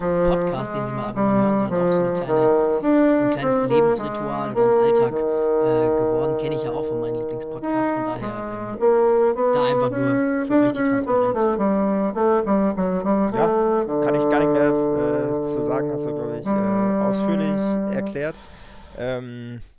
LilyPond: \new Staff \with { instrumentName = "bassoon" } { \time 4/4 \tempo 4 = 106 f4 gis4 g4 f4 | dis4 d'4 c'8 ais8 gis4 | ais4 dis2.~ | dis4. dis'4 gis4 ais8~ |
ais8 b4 cis'4 d'8 cis'8 b8 | a8 g4 a8 g8 fis8 g8 a8~ | a8 d2.~ d8~ | d4 g2. | }